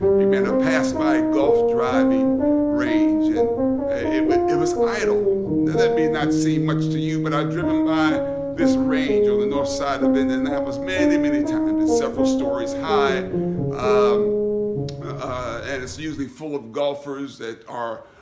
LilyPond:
\new Staff \with { instrumentName = "tuba" } { \time 4/4 \tempo 4 = 126 g4 c'4 dis'4 ais4 | c'4 d'4 dis'4 ais8 c'8 | cis'8 dis'8 f'4 ais8 gis8 g8 dis8 | ais4 dis2. |
dis'4 cis'4 c'4 gis4 | cis'4 c'4 cis'4 d'4 | dis'4 ais8 c'8 cis'4 gis8 fis8 | f8 cis8 gis2 cis4 | }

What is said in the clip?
amen, a golf driving range and uh, it, it was idle. Now, that may not seem much to you, but I've driven by this range on the north side of Indianapolis many, many times. It's several stories high, um, uh, and it's usually full of golfers that are